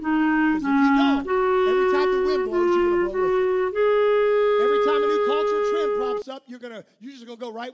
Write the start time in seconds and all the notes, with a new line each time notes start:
0.00 D#4
0.59 C#4
1.24 F#4
2.48 F4
3.10 F#4
3.72 G#4